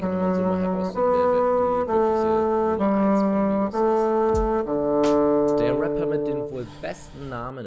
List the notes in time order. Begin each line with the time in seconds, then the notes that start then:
0.00 F#3
0.94 B3
1.86 A3
2.78 G3
3.72 A3
4.65 D3